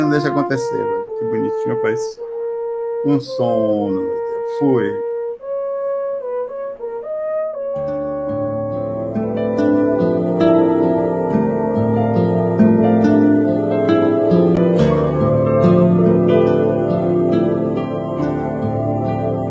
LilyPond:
\new Staff \with { instrumentName = "horn" } { \time 4/4 \tempo 4 = 111 f'4 ais'4 a'2 | ais'2 c''4 ais'4~ | ais'2 cis''4. b'8 | cis''8 ais'8 dis''4 cis''2~ |
cis''4 b'2 ais'4~ | ais'1~ | ais'4 gis'2 ais'4 | c''4. ais'8 a'4 f'4 | }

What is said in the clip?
não deixa acontecer, velho. Que bonitinho faz. Um sono, meu Deus. Fui.